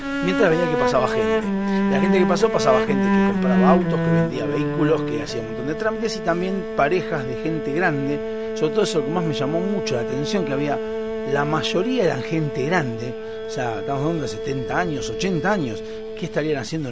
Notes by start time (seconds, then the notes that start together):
0.00 C#4
0.48 B3
0.95 A3
1.43 G3
2.42 A3
2.87 G3
3.33 F#3
3.83 E3
4.30 D3
5.28 A3